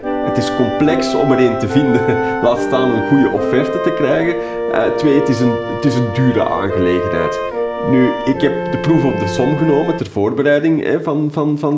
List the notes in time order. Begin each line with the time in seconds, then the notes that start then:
0.00 B3 D4 G4 D5
0.83 C4 E5
1.67 A3 A4 F#5
2.50 G3 D4 A#4 G5
3.34 A3 C4 C5 D#5
3.75 F4
4.18 A#3 A#4 D5
6.66 A3 C5 D#5
7.50 A#3 A#4 D5
8.33 F3 A4 C5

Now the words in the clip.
Het is complex om er te vinden, laat staan een goede offerte te krijgen. Uh, twee, het is, een, het is een dure aangelegenheid. Nu, ik heb de proef op de som genomen ter voorbereiding hè, van, van, van